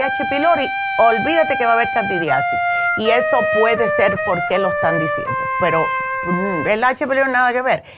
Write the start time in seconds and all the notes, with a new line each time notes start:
0.00 G5
2.26 F5
3.04 D#5
3.77 D5
4.16 D#5
4.32 F5
4.54 D5
5.26 C5